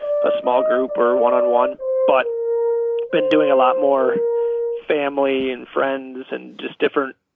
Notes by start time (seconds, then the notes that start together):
0.00 D5
0.43 D#5
0.88 D5
1.79 C5
2.22 A#4
3.09 C5
3.97 A#4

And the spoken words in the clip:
a small group or one on one. But been doing a lot more family and friends and just different